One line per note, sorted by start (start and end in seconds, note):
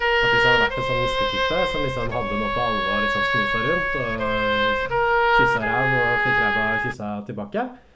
0.00 0.69 A#4
0.69 2.09 C5
2.10 4.19 C#5
4.19 4.88 C5
4.90 5.59 A#4
5.60 6.94 G#4